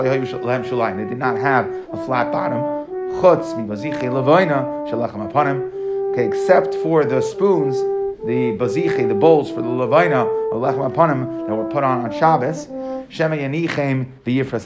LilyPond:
\new Staff \with { instrumentName = "horn" } { \time 4/4 \tempo 4 = 147 fis'2. g'4 | fis'8 e'8 d'2 fis'4 | e'4 d'2.~ | d'8 e'8 fis'4 g'2~ |
g'4 a'4 g'2 | a'4 g'2 e'4 | a'2 g'8 fis'8 e'4~ | e'4 f'8 d'8 b8 c'16 d'16 c'4 | }